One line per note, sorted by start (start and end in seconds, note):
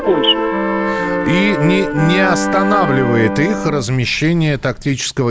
0.00 0.49 A3
0.00 0.97 E4
0.00 1.95 A4
0.00 1.90 C5
0.50 0.97 G3
0.97 1.44 F3
0.97 3.83 D4
1.44 1.91 D3
1.92 3.87 G3
1.92 3.85 G4
1.92 3.83 B4